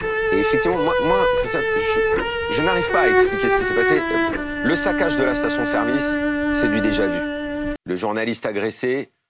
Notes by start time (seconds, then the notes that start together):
0.01 A4
0.74 B4
1.44 A4
2.19 A#4
2.89 F#4
3.25 G4
3.60 F#4
3.96 E4
4.35 D4